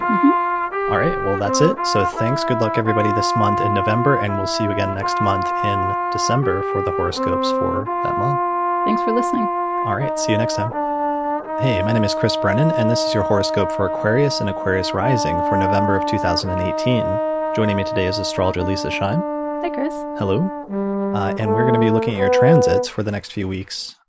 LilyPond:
\new Staff \with { instrumentName = "trombone" } { \time 4/4 \tempo 4 = 84 f'4 g'4 c'8 f'8 e'4 | f'2 e'4 f'4~ | f'4 g'4 c'4 f'4~ | f'2 dis'4 d'4 |
dis'1~ | dis'4 d'2 dis'4~ | dis'2 d'2~ | d'4 g4 a4 b4 | }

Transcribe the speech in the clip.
hmm All right, well, that's it. So thanks. Good luck, everybody, this month in November, and we'll see you again next month in December for the horoscopes for that month. Thanks for listening. All right, see you next time. Hey, my name is Chris Brennan, and this is your horoscope for Aquarius and Aquarius Rising for November of 2018. Joining me today is astrologer Leisa Schaim. Hi, Chris. Hello. Uh, and we're going to be looking at your transits for the next few weeks